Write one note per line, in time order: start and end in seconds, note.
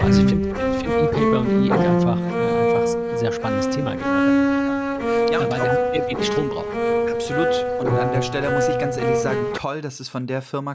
0.00 0.55 G3
0.56 0.84 C4
0.85 1.13 A#3
1.16 1.43 A3
1.43 1.72 G3
1.75 2.30 F3
2.30 3.42 A#3
3.42 3.99 C4
3.99 4.99 C#4
5.00 5.56 A#3
5.56 6.13 B3
6.17 6.72 G#3
6.72 7.29 A#3
7.29 7.86 B3
7.88 8.44 B2
8.44 8.97 B3
8.97 9.26 A#3
9.27 9.56 G#3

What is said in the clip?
Also ich mhm. finde find E-Paper und E-Ink einfach, äh, einfach ein sehr spannendes Thema generell. Ja, ja und weil auch sehr wenig Strom brauchen. Absolut. Und an der Stelle muss ich ganz ehrlich sagen, toll, dass es von der Firma